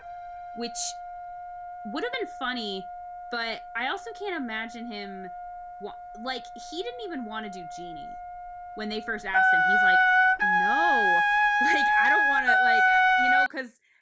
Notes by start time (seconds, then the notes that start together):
0.00 F5
9.33 F#5
10.39 G#5
12.46 F#5